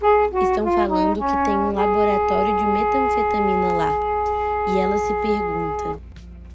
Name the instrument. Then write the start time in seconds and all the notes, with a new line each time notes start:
saxophone
0.01 G#4
0.30 F#4
0.61 F4
0.87 D#4
1.15 C#4
1.73 G#4